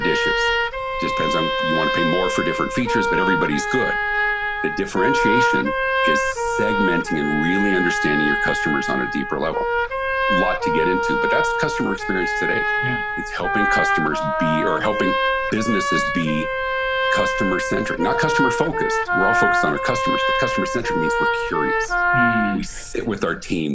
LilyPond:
\new Staff \with { instrumentName = "oboe" } { \time 4/4 \tempo 4 = 85 ais'4 c''2. | ais'4 gis'2 ais'4 | c''4 ais'4 gis'2~ | gis'4. ais'8 c''4 ais'4~ |
ais'4 gis'2 g'4 | dis'4 c''4 cis''4 c''4~ | c''4. ais'4 a'8 f'4 | c''4. ais'4 a'8 f'4 | }